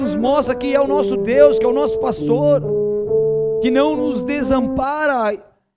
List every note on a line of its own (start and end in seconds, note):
0.00 0.21 D4
0.23 0.44 C#4
0.44 0.86 B3
0.86 1.30 G3
1.33 2.18 A3
2.18 2.61 D3
2.62 3.06 G#3
3.07 3.94 A3
3.94 4.38 B3
4.39 4.83 C4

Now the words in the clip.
nos mostra que é o nosso Deus, que é o nosso pastor, que não nos desampara,